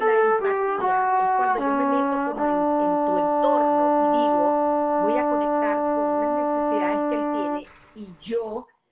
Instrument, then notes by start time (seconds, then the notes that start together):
trombone
0.00 A4
0.40 G4
0.80 F#4
1.58 C#4
2.38 D4